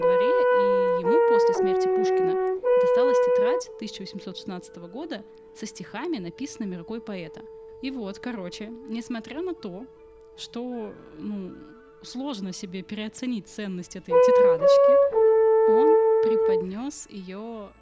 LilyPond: \new Staff \with { instrumentName = "horn" } { \time 4/4 \tempo 4 = 115 b'2 ais'4 fis'4~ | fis'4 b'2 a'4~ | a'1~ | a'1~ |
a'1~ | a'1~ | a'2. b'4 | cis''4 a'2. | }